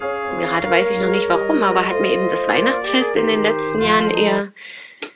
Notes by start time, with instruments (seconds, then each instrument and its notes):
0.00 tuba C#4, trombone G#4, horn C#5, trumpet F5
0.28 tuba C4
0.63 tuba A#3, trombone A#4
0.99 tuba G#3
1.27 tuba G3, trumpet D#5
1.88 tuba A3, trombone F4, horn C5
2.52 tuba A#3, trumpet D5
2.83 trombone G4, horn A#4
2.99 trombone G#4
3.14 tuba D#3, trombone G4, trumpet C5
3.78 tuba F3, trombone F4, horn A4
4.11 trombone D#4